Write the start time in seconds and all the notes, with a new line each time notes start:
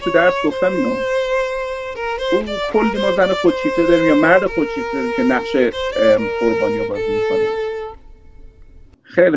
0.00 C#5
0.50 C5
1.95 A#4
2.18 C5
2.47 D5
2.73 A#4
2.95 C5
3.21 D5
3.46 C5
4.47 A#4
5.72 C5
5.92 D5
6.17 A#4
6.95 A4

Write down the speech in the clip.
تو درس گفتم اینو. او کلی ما زن خودشیفته داریم یا مرد خودشیفته داریم که نقش قربانی رو بازی می‌کنه. خیلی